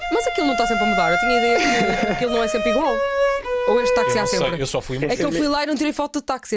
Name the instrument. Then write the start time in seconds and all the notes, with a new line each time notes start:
violin
0.00 F5
2.26 D#5
2.85 C#5
3.43 B4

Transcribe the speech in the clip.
Mas aquilo não está sempre a mudar. Eu tinha a ideia que aquilo não é sempre igual. Ou este táxi há sei, sempre. eu só fui uma É que eu fui lá e não tirei foto do táxi,